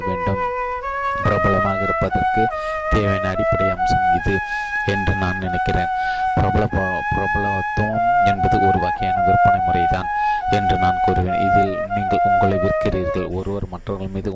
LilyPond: \new Staff \with { instrumentName = "flute" } { \time 4/4 \tempo 4 = 144 b'2 cis''4 dis''4 | e''4 fis''4 dis''2 | e''4 fis''4 gis''2~ | gis''4 fis''2. |
gis''2. f''4 | fis''4 gis''8 fis''8 f''4 fis''4 | gis''4 fis''2 f''4 | dis''8 f''16 fis''16 f''4 dis''4 cis''4 | }